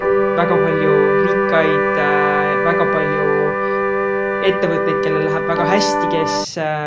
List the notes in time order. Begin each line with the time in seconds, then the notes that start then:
0.00 G3 G4 B4 D5
5.55 D4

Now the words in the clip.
väga palju rikkaid äh,, väga palju ettevõtteid, kellel läheb väga hästi, kes,